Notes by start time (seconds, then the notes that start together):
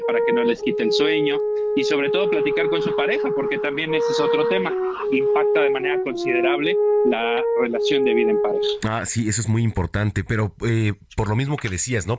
0.00 A#4
0.58 G#4
3.86 A#4
4.67 F#4
4.99 G#4
5.78 F#4
6.09 F4
6.60 G#4
7.19 A#4
7.70 G#4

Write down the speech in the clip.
para que no les quite el sueño y sobre todo platicar con su pareja porque también ese es otro tema impacta de manera considerable la relación de vida en pareja. Ah, sí, eso es muy importante, pero eh, por lo mismo que decías, ¿no?